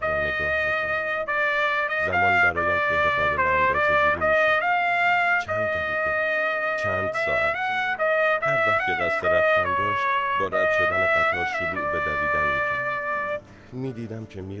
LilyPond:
\new Staff \with { instrumentName = "trumpet" } { \time 4/4 \tempo 4 = 143 dis''2. d''4~ | d''8 dis''8 f''4 d''2 | c''4 d''4 dis''4 f''4~ | f''4 dis''2.~ |
dis''4 e''4 fis''4 dis''4 | e''4 fis''8 e''8 dis''4 cis''4~ | cis''4 dis''4 e''4 fis''8 e''8 | d''1 | }